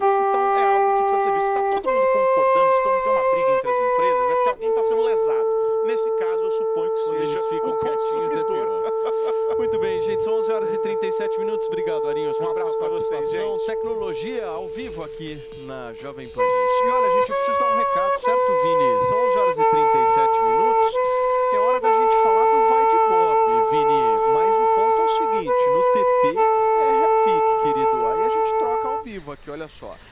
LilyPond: \new Staff \with { instrumentName = "saxophone" } { \time 4/4 \tempo 4 = 66 g'2 c''2 | b'4 a'2.~ | a'1~ | a'1~ |
a'2 b'4 cis''4 | b'4. a'4. b'4 | a'1 | b'4 a'2. | }